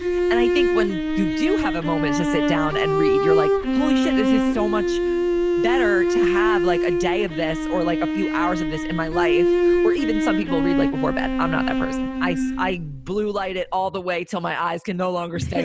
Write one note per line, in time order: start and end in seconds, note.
0.00 0.89 F4
0.89 1.80 D#4
1.83 2.71 D4
2.71 3.62 G4
3.64 4.55 C4
4.55 7.28 F4
7.29 9.11 D#4
9.11 9.98 F4
9.98 10.43 D#4
10.47 10.93 C#4
10.93 12.74 C4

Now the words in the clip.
And I think when you do have a moment to sit down and read, you're like, holy shit, this is so much better to have like a day of this or like a few hours of this in my life or even some people read like before bed. I'm not that person. I i blue light it all the way till my eyes can no longer stay